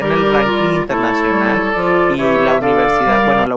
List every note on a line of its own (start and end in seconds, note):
0.00 0.86 G3
0.00 0.45 G4
0.00 0.85 A#4
0.00 0.87 D5
0.45 0.88 F4
0.87 1.30 A3
0.87 1.74 E4
0.87 2.17 A4
0.87 1.72 C#5
1.30 1.73 G3
1.72 2.17 F3
1.72 2.18 F4
1.72 2.15 D5
2.17 2.59 E3
2.17 2.60 G4
2.17 2.61 C#5
2.17 2.60 E5
2.59 3.02 D3
2.59 3.04 A4
2.59 3.47 D5
2.59 3.47 F5
3.05 3.47 G3
3.05 3.47 A#4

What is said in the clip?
en el ranking internacional y la universidad, bueno, la